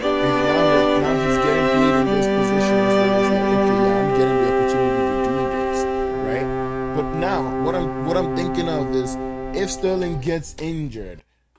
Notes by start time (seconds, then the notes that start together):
0.00 B3 D4 G4 D5
1.03 C4 E5
2.05 G3 B3 D5
4.08 C4 E5
6.11 C3